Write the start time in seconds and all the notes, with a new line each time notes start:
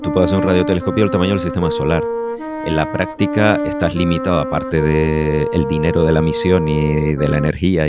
0.00 D4
0.79 C4
1.59 A#3
2.38 D#4
3.17 D4
3.94 C4
4.75 A#3
7.16 C4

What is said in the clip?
Tú puedes hacer un radiotelescopio del tamaño del sistema solar. En la práctica estás limitado, aparte del dinero de la misión y de la energía